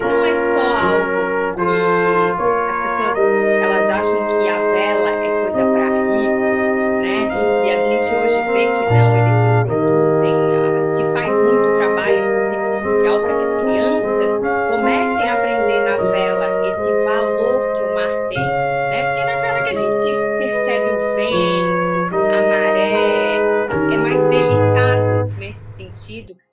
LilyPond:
<<
  \new Staff \with { instrumentName = "trumpet" } { \time 4/4 \tempo 4 = 76 ais'2 c''4 cis''4 | dis''4 c''2 dis''4~ | dis''4~ dis''16 f''2~ f''8.~ | f''16 dis''2.~ dis''8.~ |
dis''2~ dis''16 f''4.~ f''16~ | f''16 dis''2. f''8.~ | f''4 dis''2 cis''4 | dis''4 b'4 ais'8 gis'4. | }
  \new Staff \with { instrumentName = "horn" } { \time 4/4 f'4 ais'4 a'4 ais'4~ | ais'4 gis'2 g'4~ | g'4~ g'16 c''4 ais'4. gis'16~ | gis'16 g'2 gis'4 ais'8.~ |
ais'16 gis'2. cis''8.~ | cis''4~ cis''16 c''2 cis''8.~ | cis''2 b'2 | ais'4. gis'8 g'4 dis'4 | }
  \new Staff \with { instrumentName = "trombone" } { \time 4/4 cis'2 f'2 | dis'1~ | dis'2~ dis'8. c'8 d'8.~ | d'16 ais2 c'4 ais8.~ |
ais16 c'8 cis'8 dis'8 c'8 cis'8 f'8 ais'8.~ | ais'4~ ais'16 gis'2~ gis'8.~ | gis'1 | dis'2 cis'8 b4. | }
  \new Staff \with { instrumentName = "tuba" } { \time 4/4 ais4 fis4 f4 ais4 | g4 gis2 c'4~ | c'4~ c'16 gis4 ais4 ais,8.~ | ais,16 dis2 gis4 g8.~ |
g16 gis8 ais8 c'8 gis8 cis'8 c'8 ais8 gis16~ | gis16 fis4 gis2 cis8.~ | cis4 gis2 f4 | g4 gis4 dis4 gis,4 | }
>>